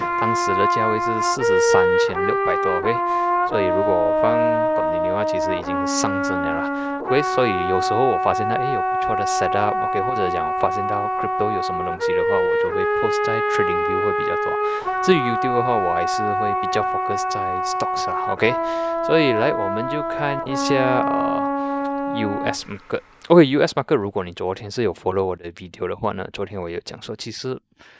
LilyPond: \new Staff \with { instrumentName = "trombone" } { \time 4/4 \tempo 4 = 85 f'2 ais'4 g'4 | f'4 dis'2. | cis'2 fis'2~ | fis'1~ |
fis'4 ais'4 gis'2~ | gis'4 fis'2.~ | fis'2 e'2~ | e'4 cis'2. | }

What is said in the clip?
当时的价位是四十三千六百多，OK。所以如果我放管理的话，其实已经是上升了啦。OK，所以有时候我发现到，哎，有不错的 setup，OK，或者讲发现到 crypto 有什么东西的话，我都会 post 在 Trading View 会比较多。至于 YouTube 的话，我还是会比较 focus 在 stocks 啊，OK。所以来，我们就看一下呃 US market。OK，US market，如果你昨天是有 follow 我的 video 的话呢，昨天我有讲说，其实